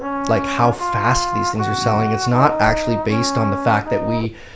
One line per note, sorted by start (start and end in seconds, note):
0.00 0.77 C#4
0.78 1.55 F4
1.57 2.31 F#4
2.31 3.07 D#4
3.07 3.84 C#4
3.84 4.23 D#4